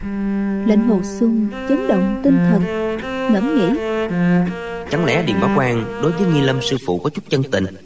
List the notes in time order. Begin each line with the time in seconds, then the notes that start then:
0.01 G3
1.51 C4
2.26 F3
2.61 A3
3.02 C4
3.38 A#3
3.75 A3
4.09 F3
4.48 A#3
4.89 A3
5.25 G3
5.61 A#3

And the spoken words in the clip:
Lệnh hồ xuân chấn động tinh thần ngẫm nghĩ. Chẳng lẽ điền bá quan đối với nghi lâm sư phụ có chút chân tình